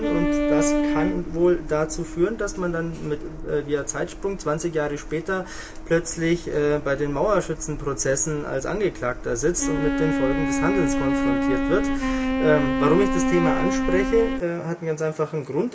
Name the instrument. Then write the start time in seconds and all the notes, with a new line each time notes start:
viola
0.00 D4
1.19 D#4
9.59 C#4
11.99 C4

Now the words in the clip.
Und das kann wohl dazu führen, dass man dann mit äh, via Zeitsprung 20 Jahre später plötzlich äh, bei den Mauerschützenprozessen als Angeklagter sitzt und mit den Folgen des Handelns konfrontiert wird. Ähm, warum ich das Thema anspreche, äh, hat einen ganz einfachen Grund.